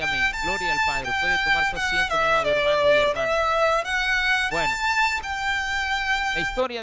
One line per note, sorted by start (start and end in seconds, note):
0.00 0.32 G5
0.32 1.02 A5
1.04 1.73 G5
1.75 2.09 F#5
2.09 2.44 E5
2.44 3.14 D5
3.15 3.84 E5
3.84 4.50 F#5
4.50 5.20 A5
5.23 6.62 G5